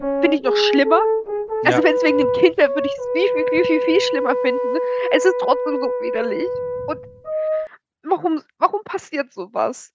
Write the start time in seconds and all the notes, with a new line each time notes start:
0.00 C#4
0.43 G#4
0.82 A4
1.26 G#4
1.48 A4
1.70 B4
2.57 C#5
2.98 B4
7.24 D#5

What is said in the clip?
finde ich noch schlimmer. Also, Ja. wenn's wegen dem Kind wäre, würde ich's viel, viel, viel, viel, viel schlimmer finden. Es ist trotzdem so widerlich und warum warum passiert so was?